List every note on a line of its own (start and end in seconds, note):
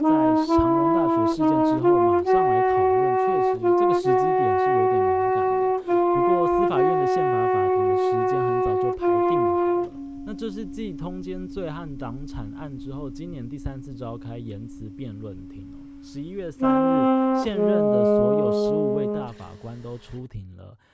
0.00 0.45 D#4
0.45 1.34 E4
1.35 1.79 D#4
1.79 2.22 F4
2.22 3.56 F#4
3.58 4.01 F4
4.01 5.80 F#4
5.82 6.70 F4
6.70 8.94 F#4
8.96 9.85 F4
9.86 16.56 C#4
16.56 17.45 C4
17.47 19.26 G#3